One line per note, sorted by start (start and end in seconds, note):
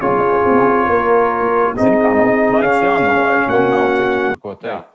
0.00 0.44 C#4
0.00 1.75 F4
0.00 0.85 G#4
0.00 1.74 C#5
0.44 0.88 C4
0.85 1.75 A#3
0.85 1.72 A#4
1.75 2.59 C4
1.75 2.61 D#4
1.75 3.48 G#4
1.75 2.62 D#5
2.59 3.46 C#4
2.59 4.34 C#4
2.59 3.49 F5
3.48 4.34 A#3
3.48 4.34 F#4
3.48 4.34 F#5